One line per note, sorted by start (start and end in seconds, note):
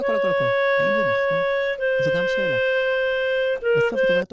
0.00 1.78 C#5
1.78 3.58 C5
3.61 3.91 A#4
3.93 4.22 C5